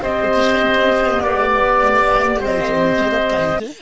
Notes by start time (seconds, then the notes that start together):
0.00 C4 G4 C5 D#5
1.21 B3 D5
2.40 C4 C5 D#5